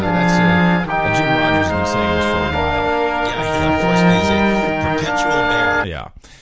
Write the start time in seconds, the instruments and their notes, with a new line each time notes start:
0.00 cello F3, trombone D4, oboe G#4 F5
0.84 cello D#3, trombone D#4, oboe G4 G5
1.69 cello G#3, oboe C5 F5
2.51 cello A#3, trombone D4, oboe A#4
3.36 cello D#3, trombone D#4, oboe G5
3.81 cello F3
4.19 cello G3
4.66 cello D#3
5.02 cello A#3, trombone D4, oboe F5
5.47 oboe G#4